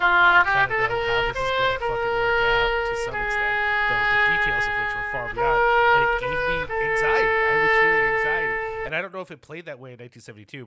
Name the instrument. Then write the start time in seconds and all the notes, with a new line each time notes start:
oboe
0.00 F4
0.44 G4
0.69 A4
0.88 A#4
1.34 C5
1.80 A#4
3.12 G#4
5.36 A#4
6.21 B4
6.68 A4